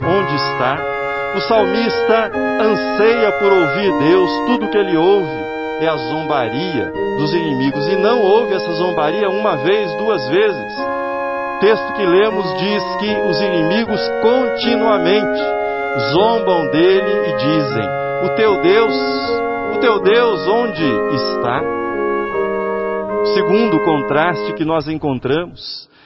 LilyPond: <<
  \new Staff \with { instrumentName = "trumpet" } { \time 4/4 \tempo 4 = 78 cis''4 f''4 g''4 gis''4 | f''4 ais''4 g''2~ | g''4 ais''4 gis''2~ | gis''1 |
ais''4 gis''4 fis''2 | f''4 dis''2 f''4~ | f''2 dis''2 | cis''2 c''2 | }
  \new Staff \with { instrumentName = "horn" } { \time 4/4 gis'4 cis''2 dis''4 | cis''4 ais'2.~ | ais'2 c''2~ | c''2 cis''2~ |
cis''4 c''4 cis''4 dis''4~ | dis''8 cis''4. c''4 cis''4 | gis'4 ais'2 gis'8 fis'8 | f'4 ais'4 gis'2 | }
  \new Staff \with { instrumentName = "trombone" } { \time 4/4 f'4 gis'4 ais'4 gis'4~ | gis'4 f'4 dis'2~ | dis'1~ | dis'2 f'2 |
fis'8 f'8 dis'4 ais'4 gis'4~ | gis'4 ais'4 gis'2 | cis'2. c'4 | cis'4 dis'2. | }
  \new Staff \with { instrumentName = "tuba" } { \time 4/4 cis4 cis'4 c'8 ais8 c'4 | cis'4 d'4 dis'2~ | dis'4 g4 gis2~ | gis2 cis'2 |
fis4 gis4 ais4 c'4 | cis'4 fis4 gis4 cis4 | cis'8 c'8 ais8 gis8 fis4 gis4 | ais8 gis8 g4 gis2 | }
>>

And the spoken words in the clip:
onde está? O salmista anseia por ouvir Deus, tudo que ele ouve é a zombaria dos inimigos. E não ouve essa zombaria uma vez, duas vezes. O texto que lemos diz que os inimigos continuamente zombam dele e dizem: O teu Deus o teu Deus onde está? Segundo contraste que nós encontramos,